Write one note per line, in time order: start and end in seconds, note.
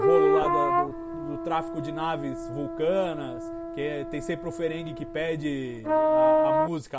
0.00 0.42 G4
0.43 0.85 F4
0.85 5.84 E4
5.84 6.68 D#4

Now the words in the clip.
rolo lá do, do, do tráfico de naves vulcanas, que tem sempre o Ferengue que pede a, a música